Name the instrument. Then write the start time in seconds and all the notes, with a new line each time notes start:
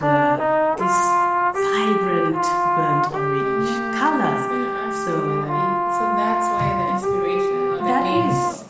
trombone
0.01 D4
0.39 D#4
0.79 F4
1.54 G4
2.32 F4
3.13 G4
5.47 F4
7.02 G4
7.79 F4